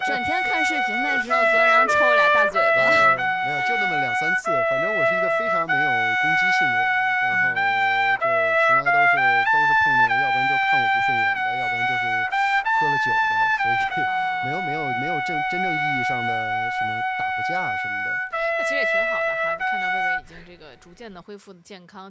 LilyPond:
\new Staff \with { instrumentName = "trumpet" } { \time 4/4 \tempo 4 = 95 fis''2 e''4 d''4 | e''4 fis''2 e''4~ | e''4 fis''2. | g''4 e''4 f''8 g''8 a''4 |
g''2 fis''4. g''8 | a''4. g''8 fis''2~ | fis''1~ | fis''4 e''2 fis''4 | }